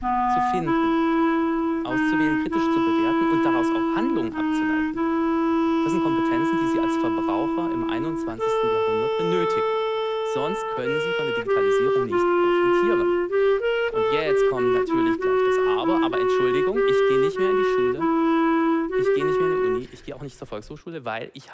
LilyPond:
\new Staff \with { instrumentName = "clarinet" } { \time 4/4 \tempo 4 = 97 b4 e'2 dis'4 | e'2. dis'4 | e'1~ | e'4. a'2~ a'8~ |
a'4. ais'4 g'4 f'8~ | f'4. g'8 ais'8 a'8 g'8 fis'8 | e'8 fis'4 e'8 fis'4 g'4 | fis'4 e'4. fis'16 g'16 fis'4 | }